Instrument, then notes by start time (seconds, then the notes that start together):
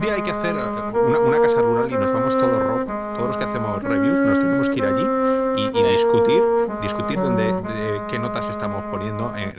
bassoon
0.00 G#3
0.92 A#3
1.90 C4
2.87 G#3
3.81 C#4
4.77 C4
5.73 A#3
6.67 G#3
7.14 F#3
7.62 G#3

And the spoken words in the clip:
día hay que hacer eh, una, una casa rural y nos vamos todos, Rob, todos los que hacemos reviews, nos tenemos que ir allí y, discutir, discutir dónde, de qué notas estamos poniendo en,